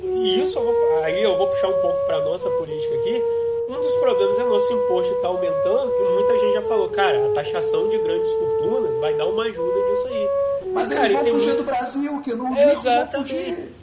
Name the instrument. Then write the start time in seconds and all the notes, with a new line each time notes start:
horn
0.00 F#4
0.52 A#4
1.04 C#5
2.39 B4
2.68 A#4
3.72 B4
5.31 C#5
5.82 B4
6.61 A4
6.88 G#4
7.42 A4
9.55 B4
10.08 C#5
10.61 F#4
10.86 G#4
11.14 A#4